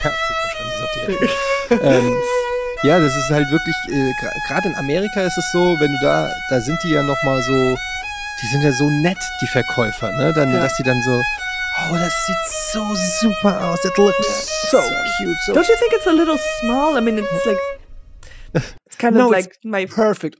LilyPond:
\new Staff \with { instrumentName = "violin" } { \time 4/4 \tempo 4 = 108 e''4 dis''4 cis''4 b'4~ | b'4 e''4 fis''4 gis''4~ | gis''4 fis''2. | e''2 fis''8 gis''4.~ |
gis''8 fis''4. e''4. gis''8~ | gis''8 fis''4 e''4 dis''4.~ | dis''8 cis''4. dis''8 f''4 fis''8 | f''8 dis''2~ dis''8 cis''4 | }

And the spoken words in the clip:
Ja, okay, komm, schreiben Sie es auf die Rechnung. ähm, ja, das ist halt wirklich, äh, gerade in Amerika ist es so, wenn du da, da sind die ja noch mal so, die sind ja so nett, die Verkäufer, ne? Dann, Ja. dass die dann so, oh, das sieht so super aus, it looks Ja, so, so. cute, so Don't you think it's a little small? I mean, it's like, it's kind No, of like my, perfect.